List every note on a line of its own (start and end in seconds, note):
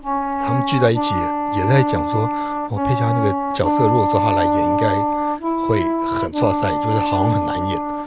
0.00 0.90 C#4
0.90 2.69 D4
2.71 3.59 C#4
3.59 5.38 D4
5.38 6.28 E4
6.29 8.06 D4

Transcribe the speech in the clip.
他们聚在一起也在讲说，哦，佩嘉那个角色如果说他来演，应该会很挫赛，就是好像很难演。